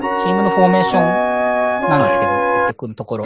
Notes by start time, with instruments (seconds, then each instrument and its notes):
0.00 tuba C#4, trombone F#4, horn A#4, trumpet A#5
0.90 tuba B3, horn D#5, trumpet G#5
1.79 tuba C#4, trombone F4, horn C#5
2.27 horn B4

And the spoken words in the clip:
チームのフォーメーションなんですけど、結局のところ。